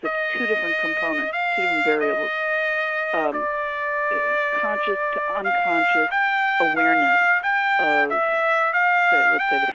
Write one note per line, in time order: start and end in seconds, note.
0.03 1.32 D#5
1.32 1.98 F5
1.99 3.31 D#5
3.32 5.44 D5
5.44 6.10 F5
6.10 6.76 G5
6.76 7.42 F5
7.42 8.08 G5
8.09 8.73 E5
8.73 9.39 F5
9.39 9.72 G5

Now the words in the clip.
of two different components, two different variables. Um, uh, conscious to unconscious awareness of, say, let's say the